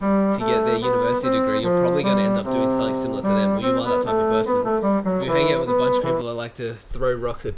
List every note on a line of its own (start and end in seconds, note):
0.00 0.39 G3
0.39 0.79 A3
0.81 1.21 B3
1.22 1.62 C4
1.63 2.02 F3
2.02 2.42 G3
2.43 3.22 C3
3.22 3.61 G3
3.61 3.81 C4
3.84 4.04 B3
4.05 4.45 A3
4.45 4.63 B3
4.63 4.81 A3
4.81 5.02 G3
5.04 5.24 F#3
5.26 5.65 E3
5.65 6.02 B3
6.02 6.21 E3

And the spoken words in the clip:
to get their university degree, you're probably going to end up doing something similar to them, or you are that type of person. If you hang out with a bunch of people that like to throw rocks at